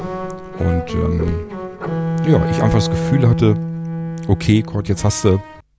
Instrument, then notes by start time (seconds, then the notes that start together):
double bass
0.00 F#3
0.59 B3
0.88 A3
1.22 G#3
1.51 F#3
1.86 E3
4.97 D#4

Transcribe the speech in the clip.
Und ähm, ja, ich einfach das Gefühl hatte, okay, Gott, jetzt hast du